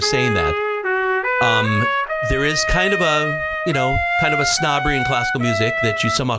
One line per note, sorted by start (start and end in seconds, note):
0.01 0.84 G#4
0.84 1.23 F#4
1.23 1.64 B4
1.64 2.05 C#5
2.08 3.71 D#5
3.71 4.54 F5
4.56 5.38 F#5
5.39 6.21 E5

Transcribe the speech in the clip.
saying that. Um, there is kind of a you know kind of a snobbery in classical music that you somehow